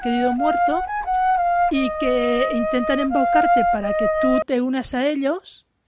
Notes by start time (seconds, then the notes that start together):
0.00 F#5
0.37 F5
0.69 F#5
0.86 G#5
1.04 F#5
1.37 F5
1.71 D#5
3.09 F5
3.78 D#5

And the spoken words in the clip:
querido muerto y que intentan embaucarte para que tú te unas a ellos